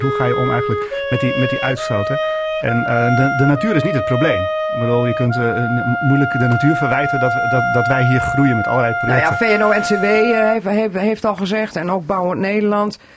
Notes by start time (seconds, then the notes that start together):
0.00 G#4
0.90 C#5
1.76 D#5
2.65 F5
3.53 D#5
5.28 F5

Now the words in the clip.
Hoe ga je om eigenlijk met die, met die uitstoten? En eh, de, de natuur is niet het probleem. Ik bedoel, je kunt eh, moeilijk de natuur verwijten dat, dat, dat wij hier groeien met allerlei Nou ja, projecten. VNO-NCW eh, heeft, heeft, heeft al gezegd, en ook Bouwend Nederland...